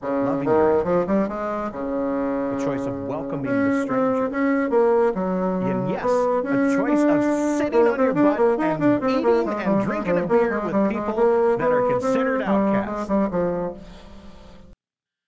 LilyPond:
\new Staff \with { instrumentName = "bassoon" } { \time 4/4 \tempo 4 = 140 cis4 dis4 f8 g8 gis4 | cis1 | cis'4 c'4 cis'4 ais4 | fis2 b4 cis'4 |
d'2 ais8 c'8 d'8 ais8 | dis'8 d'8 c'8 ais8 gis8 g8 gis8 f8 | ais8 gis8 g8 gis8 ais4 b4 | c'4 g4 gis8 g8 f4 | }